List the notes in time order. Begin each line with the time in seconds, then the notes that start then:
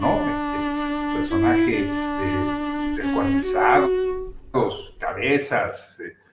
0.00 D4
1.30 E4
1.71 D4
3.01 C#4
3.42 F#4